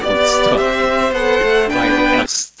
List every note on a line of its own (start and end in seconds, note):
0.00 0.59 B3
0.00 1.12 G4
0.00 0.57 D5
0.57 1.11 C4
0.57 1.70 C5
0.57 1.13 E5
1.11 1.39 B3
1.11 1.66 A4
1.11 1.69 F#5
1.42 1.70 A3
1.66 2.26 B3
1.66 2.23 D4
1.66 2.26 B4
1.66 2.25 G5